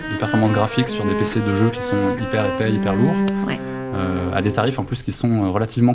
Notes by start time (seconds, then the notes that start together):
0.00 D#4
0.22 D4
0.47 C4
0.67 A#3
0.87 G#3
1.33 A#3
1.73 B3
2.19 C4
2.63 G3
3.51 C3